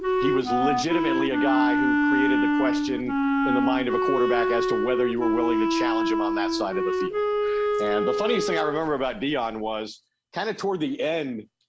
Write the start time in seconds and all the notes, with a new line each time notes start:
0.00 F#4
0.42 B3
0.85 E4
1.30 D4
3.04 C#4
3.85 F#4
5.17 E4
6.67 F#4
7.10 G#4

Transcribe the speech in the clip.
He was legitimately a guy who created the question in the mind of a quarterback as to whether you were willing to challenge him on that side of the field. And the funniest thing I remember about Deion was kind of toward the end